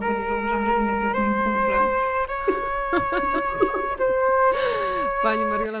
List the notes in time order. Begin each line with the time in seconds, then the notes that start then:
0.00 A#4
1.13 C5
2.27 C#5
3.98 C5
4.52 C#5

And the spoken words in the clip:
powiedzieć, że uważam, że winę to jest moim kumplem. Pani Mariola